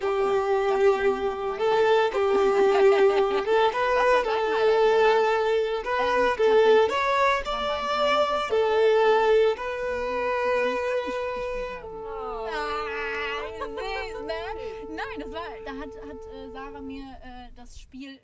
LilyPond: \new Staff \with { instrumentName = "violin" } { \time 4/4 \tempo 4 = 113 g'2. a'4 | g'2~ g'8 a'8 b'4 | a'2. b'4 | a'4 cis''4 d''2 |
a'2 b'2~ | b'2~ b'16 a'4.~ a'16~ | a'1~ | a'1 | }